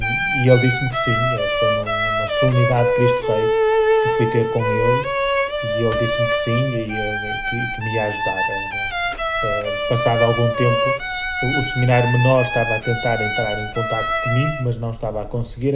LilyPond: \new Staff \with { instrumentName = "violin" } { \time 4/4 \tempo 4 = 131 g''4 fis''4 e''4 d''4 | e''4 d''8 cis''8 b'4 a'4~ | a'2 b'4 cis''4 | d''2. g''4~ |
g''4 a''2 g''8 f''8 | e''4 d''2 cis''4 | fis''2 a''4 gis''4 | fis''2 e''2 | }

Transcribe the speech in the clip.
e ele disse-me que sim, eh, foi numa solenidade de Cristo Rei que fui ter com ele e ele disse-me que sim e, eh, que, que, me ia ajudar. Uh, passado algum tempo, o, seminário menor estava a tentar entrar em contato comigo, mas não estava a conseguir,